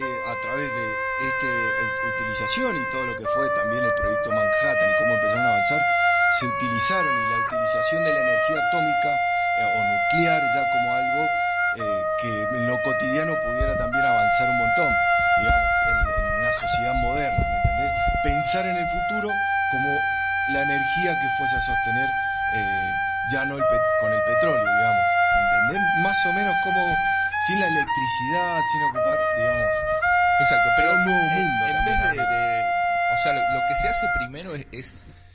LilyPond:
\new Staff \with { instrumentName = "trumpet" } { \time 4/4 \tempo 4 = 56 c''2. d''4 | dis''4 f''4 cis''4 dis''4 | f''2. dis''4~ | dis''4 f''2 dis''8 f''8~ |
f''2 g''2~ | g''2 dis''4 f''4 | g''4. gis''8 ais''4 dis''4 | f''4 g''4 f''2 | }